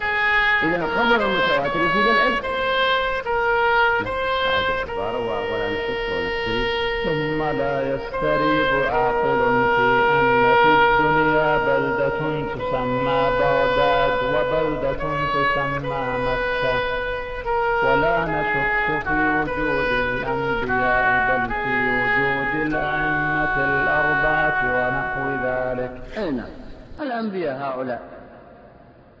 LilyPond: \new Staff \with { instrumentName = "oboe" } { \time 4/4 \tempo 4 = 74 gis'4 ais'8 c''8 cis''4 c''4 | ais'4 c''4 ais'2~ | ais'2 c''4 ais'4~ | ais'2.~ ais'8 b'8~ |
b'2~ b'8 cis''4 b'8~ | b'4. ais'4 gis'4 fis'8 | b'4 ais'8 fis'4 gis'4. | fis'1 | }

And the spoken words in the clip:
إذا الخبر المتواتر يفيد العلم. نعم. أعد العبارة ولا نشك ولا نستريب. ثم لا يستريب عاقل في أن في الدنيا بلدة تسمى بغداد وبلدة تسمى مكة. ولا نشك في وجود الأنبياء بل في وجود الأئمة الأربعة ونحو ذلك. أي نعم. الأنبياء هؤلاء.